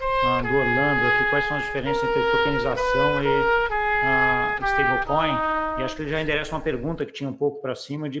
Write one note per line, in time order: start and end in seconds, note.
0.00 0.43 C5
0.43 1.81 G#4
1.85 2.75 A#4
2.75 3.22 B4
3.24 3.70 A#4
3.70 4.61 G#4
4.61 5.05 G4
5.05 5.98 D#4